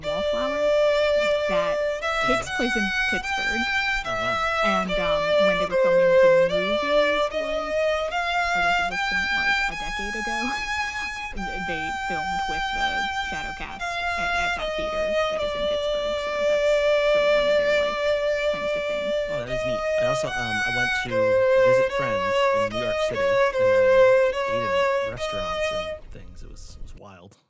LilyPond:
\new Staff \with { instrumentName = "violin" } { \time 4/4 \tempo 4 = 74 d''2~ d''8 e''8 fis''4 | g''4 e''4 d''4 c''4 | d''4 dis''4 f''4 g''4 | gis''2 g''2~ |
g''4 f''4 dis''4 d''4~ | d''1 | dis''4 fis''4 c''4 cis''4 | dis''8 cis''8 c''4 cis''4 dis''4 | }